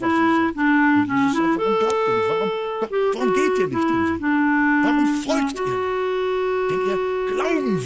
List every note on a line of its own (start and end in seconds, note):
0.00 0.53 E4
0.54 1.06 D4
1.06 1.33 C#4
1.33 1.57 E4
1.57 2.89 A4
2.89 3.16 G4
3.16 3.69 F#4
3.70 4.19 E4
4.19 5.24 D4
5.25 5.51 C#4
5.54 7.85 F#4